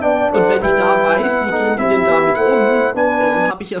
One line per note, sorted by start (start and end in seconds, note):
0.00 0.31 B3
0.00 0.58 D4
0.00 0.32 D5
0.00 0.30 G5
0.32 0.61 A3
0.32 0.61 C5
0.32 0.62 F#5
0.60 1.18 G3
0.60 1.48 E4
0.60 1.48 B4
0.60 1.21 G5
1.18 1.76 B3
1.18 1.78 F#5
1.50 1.78 D#4
1.50 1.79 A4
1.77 2.06 C4
1.77 2.94 E4
1.77 2.38 G4
1.77 2.35 E5
2.07 2.35 B3
2.35 2.94 A3
2.35 2.93 C5
2.35 2.93 F#5
2.93 3.51 B3
2.93 3.51 D4
2.93 3.51 B4
2.93 3.51 G#5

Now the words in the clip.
Und wenn ich da weiß, wie gehen die denn damit um, äh, habe ich ja